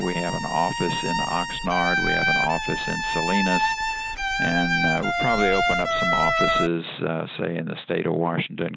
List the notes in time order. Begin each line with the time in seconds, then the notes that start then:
0.00 A#5
1.70 G5
2.49 A5
4.17 G5
5.02 F5
5.84 E5